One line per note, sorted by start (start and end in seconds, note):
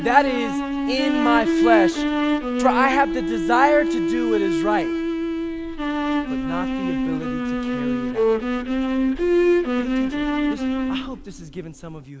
0.00 0.96 C#4
0.97 1.44 D4
1.44 1.92 E4
1.95 2.41 D4
2.41 2.89 B3
2.90 5.77 E4
5.77 6.24 D4
6.24 7.20 C4
7.21 8.15 B3
8.15 8.39 A3
8.41 8.65 B3
8.65 9.13 C4
9.18 9.64 F4
9.64 9.85 B3
9.85 10.09 C4
10.11 10.56 D4
10.56 11.04 C4